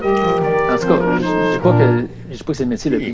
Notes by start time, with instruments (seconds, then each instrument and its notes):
0.00 double bass G3, saxophone G4, horn A#4, oboe D#5
0.22 double bass F3
0.41 double bass D#3, oboe D5
0.80 double bass F3, saxophone C4, oboe C5
1.00 saxophone D4, oboe A#4
1.21 saxophone D#4, horn A4, oboe C5
1.60 double bass A#2, saxophone D4, horn F4, oboe A#4